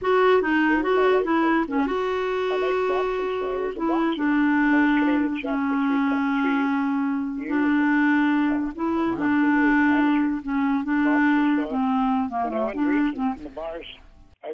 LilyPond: \new Staff \with { instrumentName = "clarinet" } { \time 4/4 \tempo 4 = 144 fis'4 dis'4 fis'4 e'4 | cis'8 fis'2.~ fis'8~ | fis'4 e'4 d'2~ | d'4 cis'2.~ |
cis'2 d'2~ | d'4 e'4 d'2~ | d'4 cis'4 d'2 | c'4. ais8 a8 d'4 c'8 | }